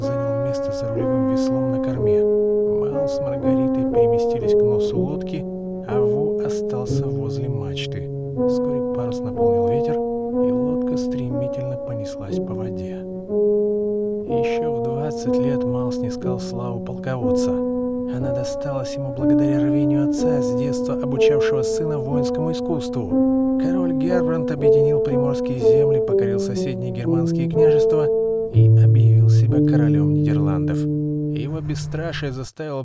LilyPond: \new Staff \with { instrumentName = "tuba" } { \time 4/4 \tempo 4 = 61 cis'4 c'4 gis4 cis'8 c'8 | ais8 gis8 fis4 gis4 cis4~ | cis8 b4 ais4 b4 cis'8~ | cis'8 fis4 gis4 ais4 b8~ |
b8 fis4 b4 cis'4 d'8~ | d'8 b4 a4 b4 c'8~ | c'8 b8 a8 b8 a8 g8 fis8 e8 | a4 a,4 d2 | }